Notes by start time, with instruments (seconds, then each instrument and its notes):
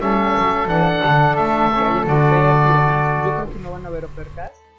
0.00 double bass G3, trombone C#4, flute A4, oboe E5
0.37 double bass F#3
0.67 double bass E3, trombone D4, oboe F#5
1.04 double bass D3
1.36 double bass A3, oboe E5
1.73 trombone C#4
2.06 double bass D3, trombone F#4, oboe D5